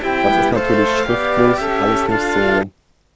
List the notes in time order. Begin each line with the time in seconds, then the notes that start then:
0.00 C4 E4 G4 G5
0.27 B3
0.54 A3 A4 C5 F5
1.05 B3 G4 D5
1.57 C#4 A4 E5
2.10 D4 F4 F5